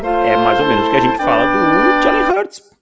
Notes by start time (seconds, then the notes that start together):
0.00 A3 F4 C5 F5
0.60 E4 A5
1.18 B3 D4 D5 G5